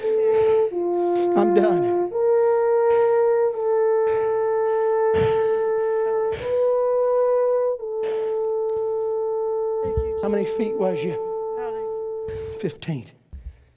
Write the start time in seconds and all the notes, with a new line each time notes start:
0.00 A4
0.71 F4
2.11 A#4
3.54 A4
6.40 B4
7.79 A4